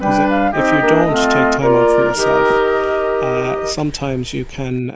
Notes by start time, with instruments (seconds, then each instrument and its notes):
0.00 bassoon G3, clarinet D4, oboe B4, flute G5
0.29 flute F5
0.51 bassoon C4, clarinet D#4, oboe G4, flute D#5
0.80 bassoon A#3, clarinet D4
1.05 bassoon A3, clarinet C4
1.12 oboe F4
1.60 bassoon A#3, clarinet F4, oboe A#4, flute D5
2.14 bassoon D#3, clarinet G4, flute D#5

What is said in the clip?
Because if you don't take time out for yourself, uh, sometimes you can.